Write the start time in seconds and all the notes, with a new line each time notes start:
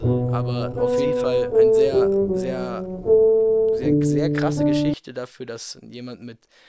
0.02 B2
0.76 B3
1.52 A3
1.92 G3
2.27 F#3
3.05 A3
3.83 D3
4.56 D4